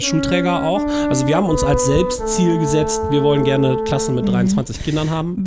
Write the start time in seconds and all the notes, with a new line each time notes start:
0.00 C#4
0.72 D4
1.45 B3
2.18 A3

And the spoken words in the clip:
Schulträger auch. Also wir haben uns als Selbstziel gesetzt, wir wollen gerne Klassen mit 23 Kindern haben.